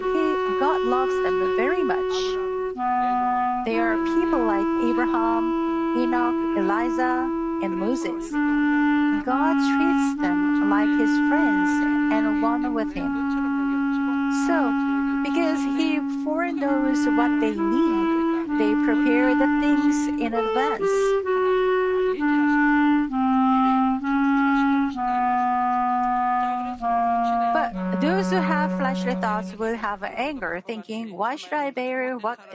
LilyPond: \new Staff \with { instrumentName = "clarinet" } { \time 4/4 \tempo 4 = 65 fis'2. b4 | e'1~ | e'4 d'4 cis'4 d'4~ | d'2 cis'2~ |
cis'2 d'4 e'4 | d'2 a'8 g'8 fis'4 | d'4 c'4 cis'4 b4~ | b4 ais4 fis2 | }